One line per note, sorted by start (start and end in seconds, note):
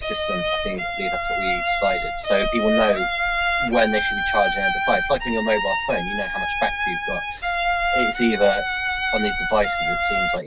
0.01 0.75 D#5
0.77 2.23 F5
2.23 2.95 D#5
2.95 3.69 F5
3.72 5.20 G5
5.20 5.89 A#5
5.89 7.37 G#5
7.41 8.14 F5
8.14 9.62 F#5
9.62 10.36 F5